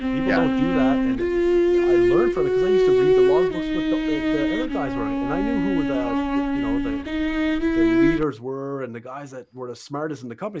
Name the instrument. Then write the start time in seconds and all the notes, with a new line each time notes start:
viola
0.00 C4
1.18 F4
2.34 F#4
3.50 D#4
4.68 C#4
7.05 D#4
7.60 E4